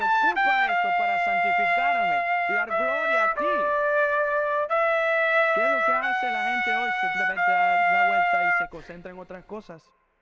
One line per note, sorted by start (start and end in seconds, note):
0.00 0.33 A5
0.35 0.68 G5
0.68 2.68 F5
2.69 3.36 E5
3.36 4.69 D5
4.69 6.02 E5
6.02 7.35 F#5
7.36 8.69 F5